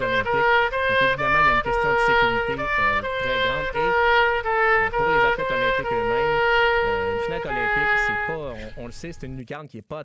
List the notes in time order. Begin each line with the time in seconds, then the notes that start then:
0.00 C5
0.24 A#4
0.71 C5
1.17 D5
1.64 A#4
2.57 D5
3.03 C5
3.74 A#4
4.44 A4
4.92 A#4
5.37 C5
5.83 A#4
7.47 G#4